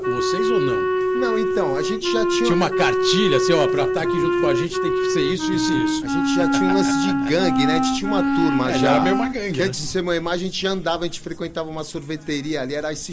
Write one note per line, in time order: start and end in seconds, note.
0.00 2.00 F#4
2.01 2.67 F4
2.68 4.00 F#4
4.00 4.66 F4
4.70 5.35 F#4
5.35 6.01 D#4
6.01 7.34 C#4
7.34 7.99 C4
7.99 8.66 C#4
8.67 9.33 C4